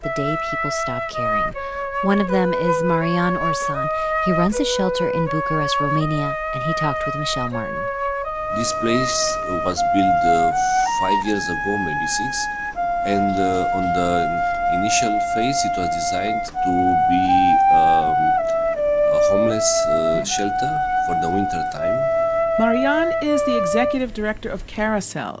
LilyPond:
\new Staff \with { instrumentName = "flute" } { \time 4/4 \tempo 4 = 80 e''4. dis''8 cis''4 b'4 | cis''4 dis''4 b'4 cis''4 | dis''2 cis''4 dis''4~ | dis''4 f''4 fis''8 ais''8 gis''4~ |
gis''4 f''2.~ | f''2 fis''4 g''4 | fis''8 e''8 d''4 e''4 fis''4~ | fis''4 e''2 d''4 | }